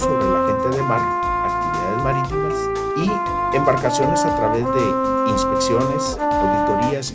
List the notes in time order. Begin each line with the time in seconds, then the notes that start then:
0.00 C4
0.77 F4
2.30 G4
3.06 F4
3.82 D4
4.62 C4
6.16 D4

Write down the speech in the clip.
sobre la gente de mar, actividades marítimas y embarcaciones a través de inspecciones, auditorías